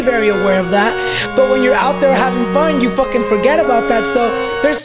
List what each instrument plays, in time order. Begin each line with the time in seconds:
0.00 cello C#4, horn G#4, viola C#5, oboe F5
0.29 cello B3
0.58 cello A#3, horn F#4, oboe F#5
1.20 cello G#3, horn G#4, oboe F5
1.78 cello F#3, horn A#4, oboe D#5
2.98 cello G#3, horn G#4, viola C5
3.59 cello C#4, viola C#5, oboe F5
4.19 cello C4, horn A#4, oboe F#5
4.52 cello A#3